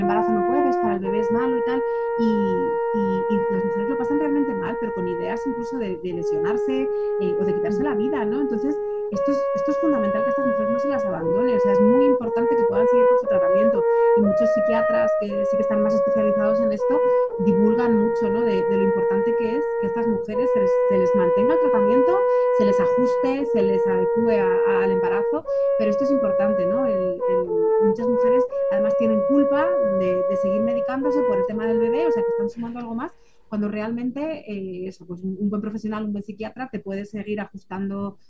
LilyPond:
\new Staff \with { instrumentName = "horn" } { \time 4/4 \tempo 4 = 59 f'4 ais'2.~ | ais'2 gis'2~ | gis'4 cis''2 b'4 | ais'8 b'8 cis''8 ais'8 dis''4 cis''4~ |
cis''8 b'8 ais'2. | b'2. ais'4~ | ais'4 cis''4.~ cis''16 b'16 a'8 b'8 | cis''2~ cis''8 b'8 ais'4 | }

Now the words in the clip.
embarazo no puedes, para el bebé es malo y tal, y, las mujeres lo pasan realmente mal, pero con ideas incluso de, lesionarse eh, o de quitarse la vida, ¿no? Entonces, esto es, esto es fundamental que estas mujeres no se las abandone, o sea, es muy importante que puedan seguir con su tratamiento y muchos psiquiatras que sí que están más especializados en esto divulgan mucho, ¿no? De, lo importante que es que estas mujeres se les, mantenga el tratamiento, se les ajuste, se les adecue al embarazo, pero esto es importante, ¿no? muchas mujeres además tienen culpa de, de seguir medicándose por el tema del bebé, o sea, que están sumando algo más cuando realmente eh, eso, pues un, buen profesional, un buen psiquiatra te puede seguir ajustando